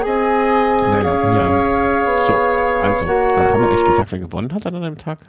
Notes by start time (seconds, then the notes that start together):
0.00 C4 G#4 D#5 G#5
1.03 C#4 C#5 F5
2.04 B3
3.05 A#3 F#4 F#5
3.53 F4 A#5